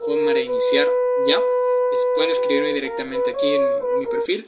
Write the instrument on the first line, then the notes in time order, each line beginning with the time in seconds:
horn
0.00 A#4
0.46 B4
2.83 A#4
3.11 B4
3.33 C#5
3.80 B4
4.04 A#4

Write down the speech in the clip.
Hotmart iniciar ya, pueden escribirme directamente aquí en mi, perfil